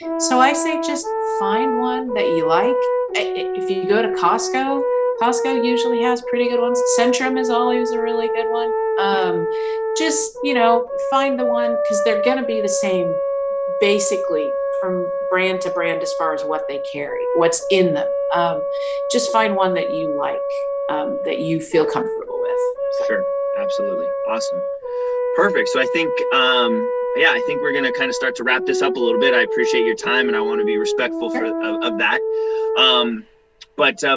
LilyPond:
\new Staff \with { instrumentName = "horn" } { \time 4/4 \tempo 4 = 58 e'4 a'4 b'4 fis'4~ | fis'8 b'8 ais'4 b'4 a'4~ | a'2 b'8 cis''8 d''4 | cis''1~ |
cis''8 b'8 cis''2.~ | cis''4 a'8 b'8 cis''2 | b'2.~ b'8 fis'8 | b'8 a'8 gis'4 e'4 a'4 | }